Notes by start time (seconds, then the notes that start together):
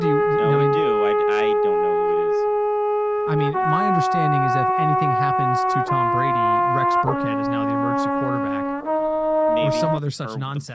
0.00 G#4
3.53 F#4
5.87 F4
7.10 C#4
8.84 D#4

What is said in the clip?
Do you? No, I we do. I, I don't know who it is. I mean, my understanding is if anything happens to Tom Brady, Rex Burkhead is now the emergency quarterback. Maybe some other such Or nonsense.